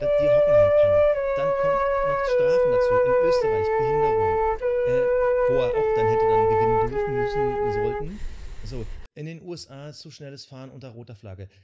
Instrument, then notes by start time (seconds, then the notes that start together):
flute
0.00 D5
1.14 C#5
2.28 B4
3.41 A4
4.60 B4
5.73 A4
6.91 G#4